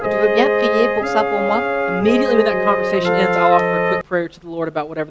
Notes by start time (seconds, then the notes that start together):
0.00 G#3 G#4 C5 D#5
1.00 C#4 C#5 F5
2.01 G#3 C5 D#5
2.50 F#3
3.00 F3 A4 F5
3.51 D#5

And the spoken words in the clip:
que tu veux bien prier pour ça pour moi? Immediately when that conversation ends, I'll offer a quick prayer to the Lord about whatever